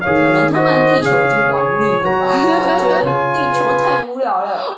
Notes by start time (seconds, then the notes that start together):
0.00 D#3 G#4 C#5 F5
0.53 F#4 C5 D#5
1.01 C#3 G#4 C#5 F5
1.55 C#5
2.03 F#3 F#4 A#5
3.02 C#3 F4 G#5
3.52 B4